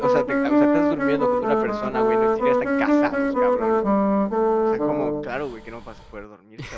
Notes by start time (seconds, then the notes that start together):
0.00 B3
0.27 C#4
0.48 D4
0.97 C#4
1.18 B3
1.41 A3
1.66 G#3
1.92 A3
2.38 B3
2.63 C#4
2.85 D4
3.11 C#4
3.33 B3
3.59 A3
3.83 G3
4.29 A3
4.77 D3